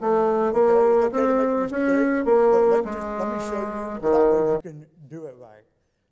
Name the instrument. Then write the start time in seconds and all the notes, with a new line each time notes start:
bassoon
0.00 A3
0.53 A#3
1.11 C4
1.70 C#4
2.25 A#3
2.84 G#3
4.01 D#3